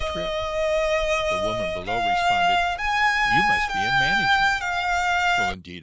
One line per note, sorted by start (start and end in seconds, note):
0.00 1.82 D#5
1.86 2.78 F5
2.78 3.69 G#5
3.69 4.61 G5
4.61 5.53 F5